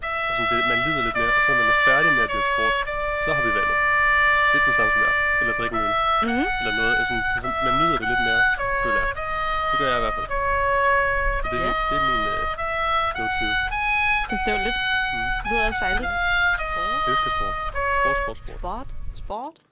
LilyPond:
\new Staff \with { instrumentName = "oboe" } { \time 4/4 \tempo 4 = 105 e''2 d''2 | cis''4 d''2.~ | d''2 e''4 fis''4~ | fis''4 e''4 fis''4 cis''4 |
dis''2 cis''2 | dis''2 e''4 fis''4 | gis''4 fis''2 gis''8 fis''8 | f''4 dis''2 cis''4 | }